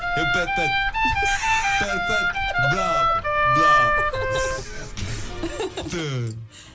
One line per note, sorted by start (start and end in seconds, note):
0.00 0.45 F5
0.45 0.91 G5
0.93 1.15 A5
1.15 1.37 G5
1.41 1.62 A5
1.62 1.85 G5
1.87 2.33 F5
2.34 2.53 G5
2.53 2.76 F5
2.76 3.21 E5
3.23 4.12 D5
4.12 4.58 C5